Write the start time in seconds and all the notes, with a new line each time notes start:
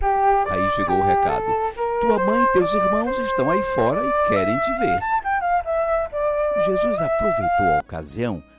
0.01 G4
0.45 D5
0.88 G4
1.28 A4
1.76 A#4
2.16 C5
2.60 D5
3.05 C5
3.92 D5
4.35 E5
4.78 F5
5.00 A5
5.24 G5
5.41 F5
5.64 E5
6.11 D5
6.97 E5
7.40 F5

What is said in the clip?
Aí chegou o recado: Tua mãe e teus irmãos estão aí fora e querem te ver. Jesus aproveitou a ocasião